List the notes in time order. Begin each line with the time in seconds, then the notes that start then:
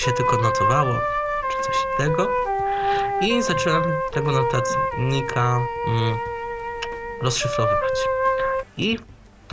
0.01 B4
0.42 C5
0.82 D5
1.42 C5
2.05 B4
2.45 G4
3.28 C5
4.12 A#4
4.52 C5
4.90 A#4
7.40 D5
7.81 C5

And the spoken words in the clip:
się tylko notowało, czy coś innego. I zacząłem tego notatnika mm, rozszyfrowywać. I